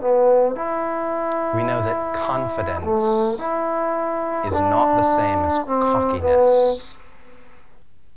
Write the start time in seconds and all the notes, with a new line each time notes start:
0.00 B3
0.55 E4
2.83 A3
3.38 E4
4.53 D4
5.66 C4
6.20 B3